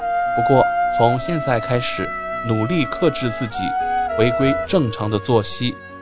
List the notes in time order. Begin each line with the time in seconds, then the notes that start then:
0.00 F5
1.16 E5
3.51 F#5
4.07 E5